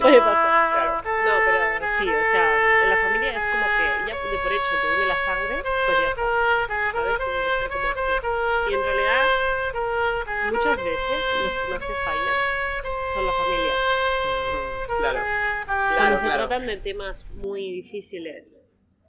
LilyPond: \new Staff \with { instrumentName = "oboe" } { \time 4/4 \tempo 4 = 117 e'2 a'4. gis'8 | a'2~ a'8 gis'4. | cis''2. c''4 | ais'4 gis'8 ais'8 c''4 cis''8 c''8 |
ais'4 c''2 ais'4 | gis'8 ais'8 c''2 cis''4~ | cis''4 c''2.~ | c''4 ais'8 gis'4 g'4. | }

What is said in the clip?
Puede pasar. Claro. No, pero sí, o sea, en la familia es como que ya de por hecho te une la sangre, pues ya está. ¿Sabes? Tiene que ser como así. Y en realidad, muchas veces los que más te fallan son la familia. Claro. Claro, Cuando se claro. tratan de temas muy difíciles.